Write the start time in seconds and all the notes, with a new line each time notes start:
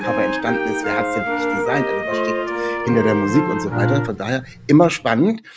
0.00 C4 D#4 C5 G#5
0.41 A#3 G4 G5
0.84 G#3 C5 F5
1.24 A#3 D4 A#4
1.64 G4 D#5
2.05 A3 F4 C5
2.46 A#3 A#4 D5
2.86 D#3 G4 C5
3.27 F3 F4 A4
3.46 D#4
3.68 A#2 D4 F4 A#4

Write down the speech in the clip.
Cover entstanden ist. Wer hat es denn wirklich designt? Also was steckt hinter der Musik und so weiter. Von daher immer spannend.